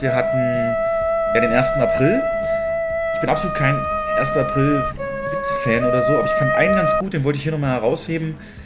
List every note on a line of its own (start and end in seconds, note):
0.00 3.28 E5
3.28 4.92 D#5
4.97 5.79 C#5
5.79 7.00 D#5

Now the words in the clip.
Wir hatten ja den 1. April. Ich bin absolut kein 1. April Witze-Fan oder so, aber ich fand einen ganz gut, den wollte ich hier nochmal herausheben.